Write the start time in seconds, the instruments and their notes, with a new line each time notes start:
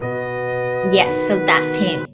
0.00 tuba B2, trombone B3, horn F#4, trumpet D#5
1.04 tuba D#3, trumpet B4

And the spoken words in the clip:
Yes, so that's him.